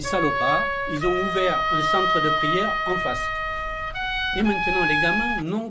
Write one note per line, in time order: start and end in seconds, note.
0.03 1.00 C#5
1.00 3.93 D#5
3.93 4.43 F#5
4.44 5.42 G#5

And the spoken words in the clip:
salopards, ils ont ouvert un centre de prière en face. Et maintenant, les gamins n'ont